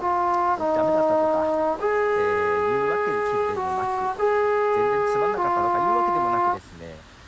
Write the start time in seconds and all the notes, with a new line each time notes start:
0.00 F4
0.58 D#4
1.79 G#4
3.56 F#4
4.18 G#4
5.36 F4